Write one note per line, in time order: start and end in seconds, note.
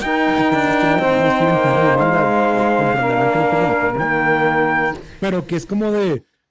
0.00 2.95 D#4
0.00 0.52 D#4
0.00 1.00 A#4
0.00 1.97 G5
0.52 0.98 D4
0.98 1.47 C4
0.98 2.97 C5
1.50 1.98 A#3
1.98 2.96 G#3
1.98 3.95 F5
2.96 3.94 A#3
2.96 3.95 D4
2.96 4.97 A#4
3.95 4.93 D#3
3.95 4.94 A#3
3.95 4.96 G5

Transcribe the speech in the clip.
Ay, perdón, estoy mormado, estoy enfermo. Banda, eh, comprenderán que no prendo la cámara. Pero que es como de.